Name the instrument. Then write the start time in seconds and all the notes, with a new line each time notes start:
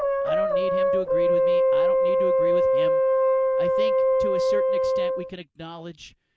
horn
0.00 C#5
0.26 D#5
0.51 C#5
1.07 C5